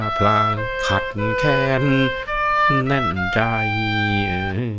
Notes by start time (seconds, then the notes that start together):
0.00 E5
0.56 C5
1.17 B4
1.69 C5
2.26 D5
2.85 E5
3.15 F5
3.39 G5